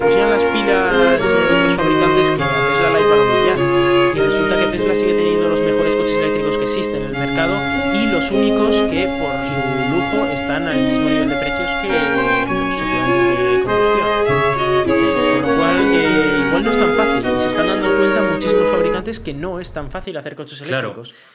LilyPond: <<
  \new Staff \with { instrumentName = "violin" } { \time 4/4 \tempo 4 = 101 ais'4. c''8 cis''4 dis''4 | f''4 dis''4 cis''4 dis''4 | c''1 | f''2 dis''4 f''4~ |
f''2 dis''4 f''4 | g''4 gis''2 dis''4 | e''8 dis''8 cis''4 fis''2 | f''4 dis''4 cis''4 b'4 | }
  \new Staff \with { instrumentName = "trumpet" } { \time 4/4 f'2 ais'4 c''4 | cis''4 c''4 gis'4 ais'4 | gis'1~ | gis'1~ |
gis'1 | ais'8 c''8 cis''2 c''4 | cis''4 gis'4 cis''8 b'8 ais'4 | gis'4 fis'8 gis'8 ais'4 gis'4 | }
  \new Staff \with { instrumentName = "viola" } { \time 4/4 cis'4. c'8 ais8 cis'8 fis'4 | gis'4. fis'8 f'4 dis'4~ | dis'1 | cis'2 gis4 cis'4~ |
cis'2 dis'4 cis'4~ | cis'4. dis'8 f'8 fis'8 gis'4~ | gis'8 fis'8 e'8 dis'8 cis'4 dis'8 cis'8 | b8 cis'8 dis'2. | }
  \new Staff \with { instrumentName = "tuba" } { \time 4/4 ais4. gis8 fis8 f8 dis4 | cis4 gis4 cis4 g4 | gis1 | cis4 cis'4 c'4 cis'4 |
cis4 cis'4 c'4 cis'4 | ais4 fis4 cis'4 gis4 | cis4 cis'8 b8 ais8 gis8 fis4 | gis8 ais8 b4 g4 gis4 | }
>>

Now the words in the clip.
pusieran las pilas eh, otros fabricantes que a Tesla la iban a humillar. Y resulta que Tesla sigue teniendo los mejores coches eléctricos que existen en el mercado y los únicos que por su lujo están al mismo nivel de precios que los equivalentes de combustión. Con lo cual, eh, igual no es tan fácil. Y se están dando cuenta muchísimos fabricantes que no es tan fácil hacer coches eléctricos.